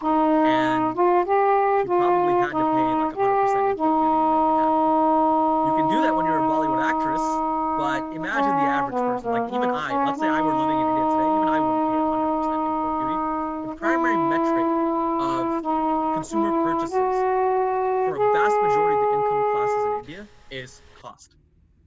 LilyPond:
\new Staff \with { instrumentName = "saxophone" } { \time 4/4 \tempo 4 = 96 dis'4. f'8 g'4 f'4 | dis'4 g'4 dis'2~ | dis'1~ | dis'4~ dis'16 cis'4 b8 ais8 b8 cis'16~ |
cis'16 dis'2.~ dis'8.~ | dis'2 e'2~ | e'4 dis'4 e'4 fis'4~ | fis'4 gis'2. | }